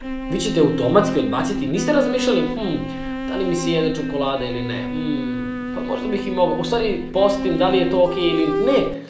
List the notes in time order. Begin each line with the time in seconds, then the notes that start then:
0.01 C4
1.75 B3
2.60 C4
4.34 B3
7.14 C4
8.04 G4